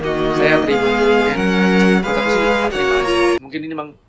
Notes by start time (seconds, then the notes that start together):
0.00 D#3 A#3 F#4 D#5
0.66 G#3 B3 G#4 F5
1.31 F#3 C#4 A#4 F#5
2.02 G#3 G#4 B4 F5
2.70 A#3 F#4 C#5 F#5
3.03 F4 A#5